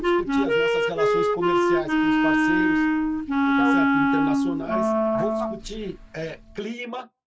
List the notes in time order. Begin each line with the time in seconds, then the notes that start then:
0.00 F4
0.24 C#4
0.46 A#4
0.94 G#4
1.38 F4
1.84 D#4
3.27 C#4
4.66 A3